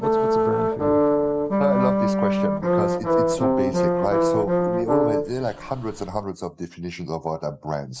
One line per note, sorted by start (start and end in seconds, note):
0.00 0.74 A3
0.78 1.49 D3
1.49 2.60 G3
2.61 2.98 F3
3.03 3.36 E3
3.36 3.72 C3
3.72 4.08 F3
4.08 4.45 E3
4.45 4.82 F3
4.86 5.23 D3